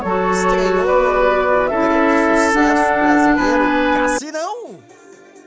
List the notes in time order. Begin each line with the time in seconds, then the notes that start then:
0.00 F#3 A4 C#5
0.06 F#4
0.86 B3 B4 D5
1.66 C#4 E4 A4 E5
2.53 D4 F#5
3.35 B3 B4 G#5